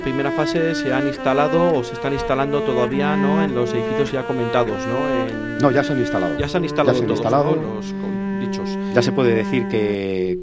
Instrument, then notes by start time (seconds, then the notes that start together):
cello
0.00 E4
0.55 D4
1.16 C4
1.74 A#3
2.32 A3
2.92 G3
3.49 A3
4.09 A#3
4.70 C4
5.29 D4
6.42 D3
7.63 G3